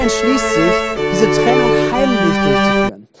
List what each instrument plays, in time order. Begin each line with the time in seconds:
0.00 cello A3, viola A4, violin C#5 E5
0.95 cello D3, viola F#4, violin A4 D5
1.91 cello G3, viola G4, violin D5 G5